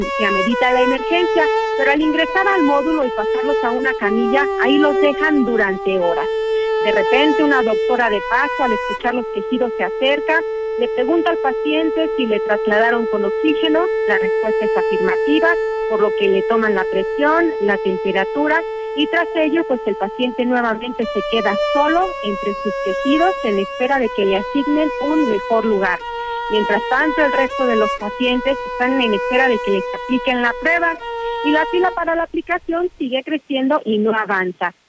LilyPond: \new Staff \with { instrumentName = "violin" } { \time 4/4 \tempo 4 = 60 cis''8 b'8 a'4 b'4 a'4 | g'2 a'2 | b'4 a'2.~ | a'1~ |
a'1~ | a'4 d''4 cis''2 | b'2 ais'4 b'8 cis''8 | b'2. ais'4 | }